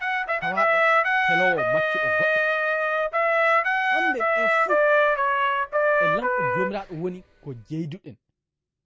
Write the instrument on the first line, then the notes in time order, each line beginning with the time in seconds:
trumpet
0.00 F#5
0.27 E5
0.41 F#5
0.55 E5
1.04 F#5
1.56 D#5
3.12 E5
3.64 F#5
4.18 E5
4.68 D5
5.16 C#5
5.72 D5
6.22 B4